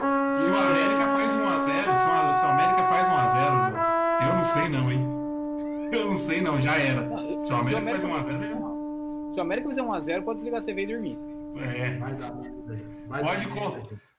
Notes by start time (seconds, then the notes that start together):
0.00 C#4
1.85 F#4
3.74 E4
4.67 D4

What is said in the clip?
se o América faz 1x0, se, o- se o América faz 1x0, meu, eu não sei não, hein? Eu não sei não, já era. Não, Se o América faz 1x0, já. Se o América fizer 1x0, pode desligar a TV e dormir. É, Vai dar merda. Vai Pode dar co- merda,